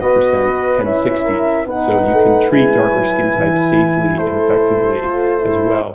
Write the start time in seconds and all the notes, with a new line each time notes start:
0.00 B3 F#4 B4 D#5
0.83 C#4 E4 E5
1.24 A#4
1.65 B3 D#4 B4 F#5
2.12 A3
2.49 G#3 E4 G#5
2.92 F#3
3.35 E3
4.16 A3 A4 C5
5.01 F4
5.40 E4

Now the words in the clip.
1060. So you can treat darker skin types safely and effectively as well.